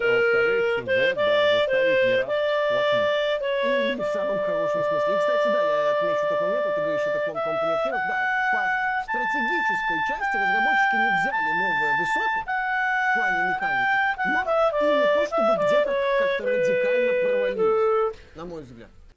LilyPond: \new Staff \with { instrumentName = "clarinet" } { \time 4/4 \tempo 4 = 106 ais'4. c''8 d''4 c''4 | d''2 cis''4 d''4~ | d''1~ | d''4 e''4 fis''2 |
a''2 g''2 | a''2 fis''2 | g''4 fis''8 e''8 d''4 e''8 d''8 | cis''4 b'2 a'4 | }